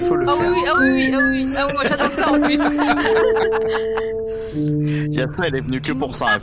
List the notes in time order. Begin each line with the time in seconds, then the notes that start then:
0.00 F4
0.77 C4
1.49 C#4
2.25 D4
3.02 A3
4.52 D3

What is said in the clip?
faut le Ah oui, faire. oui, ah oui, oui, ah oui, ah oui, moi j'attends que ça en plus. Il y a ça, elle est venue que Tu pour nous- ça, il